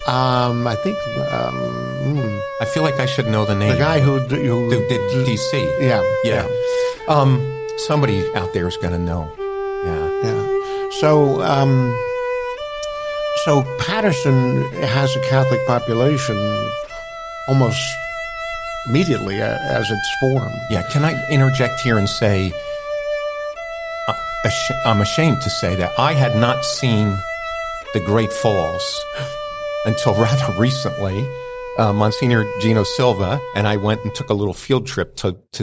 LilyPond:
\new Staff \with { instrumentName = "violin" } { \time 4/4 \tempo 4 = 56 d''2 cis''4 d''4 | b'4 c''4 b'8 a'4.~ | a'8. g'2 b'4 d''16~ | d''8. b'4 c''4 d''4 e''16~ |
e''2 g''4 e''4~ | e''4 d''4 e''2 | d''4 e''4 cis''4 d''4~ | d''4 b'2. | }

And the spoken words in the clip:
Um, I think um, I feel like I should know the name. the guy who d- who who did DC. Yeah, yeah. Um, somebody out there is going to know. Yeah. Yeah. So, um, so Paterson has a Catholic population almost immediately as it's formed. Yeah. Can I interject here and say, uh, I'm ashamed to say that I had not seen the Great Falls until rather recently. Uh, Monsignor Geno Sylva and I went and took a little field trip to, to